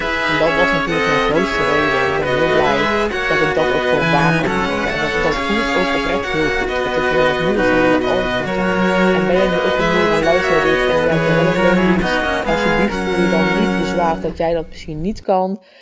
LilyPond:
<<
  \new Staff \with { instrumentName = "violin" } { \time 4/4 \tempo 4 = 135 e''2 fis''4 e''4~ | e''4 dis''4 e''4 fis''4 | dis''4 gis''4 fis''2 | f''2 fis''4 dis''4~ |
dis''4 b'4 dis''4 cis''4~ | cis''4 dis''4 e''4 fis''8 e''8 | dis''4 cis''2 dis''4 | f''4 fis''2. | }
  \new Staff \with { instrumentName = "oboe" } { \time 4/4 b'4 cis''4 dis''4 cis''4~ | cis''4 b'2 cis''4 | b'2 a'8 b'8 cis''4~ | cis''2. b'4~ |
b'4 fis'4 b'4 ais'4~ | ais'4 b'2 cis''4~ | cis''8 b'4. ais'8 gis'8 fis'4 | gis'4 ais'2. | }
  \new Staff \with { instrumentName = "cello" } { \time 4/4 gis'2 a'4 gis'4 | g'4 fis'4 gis'4 fis'4~ | fis'4 e'8 dis'8 cis'4 a'4 | gis'2 fis'2~ |
fis'4 dis'4 fis'2~ | fis'2 gis'4 fis'4~ | fis'8 gis'16 a'16 gis'4 fis'8 e'8 dis'8 cis'8 | b4 cis'2. | }
  \new Staff \with { instrumentName = "cello" } { \time 4/4 e'8 dis'8 cis'4 c'4 cis'8 b8 | ais4 b8 a8 gis4 ais4 | b4 e4 fis8 gis8 a8 b8 | cis'2 ais4 b4~ |
b4 b,2 fis4~ | fis4 b8 ais8 gis4 ais4 | b4 e4 fis4 b8 ais8 | gis4 fis2. | }
>>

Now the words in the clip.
En dat was natuurlijk mijn grootste reden. En ik ben heel blij dat ik dat ook gewoon waar kan maken. En dat, dat voelt ook oprecht heel goed. Dat ik er gewoon als moeder zijnde altijd kan zijn. En ben jij nu ook een moeder en luister jij dit en werk jij wel in loondienst? Alsjeblieft voel je dan niet bezwaard dat jij dat misschien niet kan.